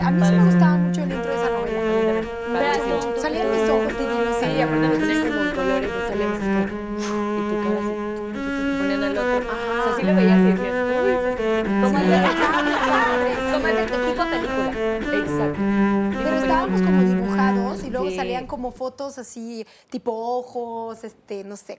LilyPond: \new Staff \with { instrumentName = "cello" } { \time 4/4 \tempo 4 = 108 f2 ais4 a4 | ais2 a4 ais4 | dis4 dis'8 d'8 c'8 ais8 gis8 g8 | gis2. cis'4~ |
cis'8 b8 ais4 fis4 b4~ | b8 a8 g8 fis8 e'8 d'8 c'8 b8 | c'8 a8 b8 e'8 c'8 a8 d'8 d8 | g4 c'4 fis4 g4 | }